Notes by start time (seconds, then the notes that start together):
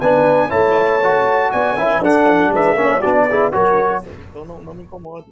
0.00 B3 D4 B4 G#5
0.48 A3 E4 C#5 A5
1.03 F#4
1.51 B3 D5 G#5
1.76 C#4 E4 E5
1.99 D4 A4 F#5
2.52 G#3 B4 E5
2.74 A#3 C#4
2.80 C#5
2.99 B3 D4 F#4 D5
3.28 E4 G#4
3.52 F#3 F#4 A#4 C#5